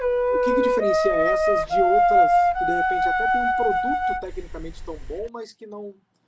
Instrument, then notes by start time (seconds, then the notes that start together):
flute
0.00 B4
0.79 D#5
1.69 F5
2.53 F#5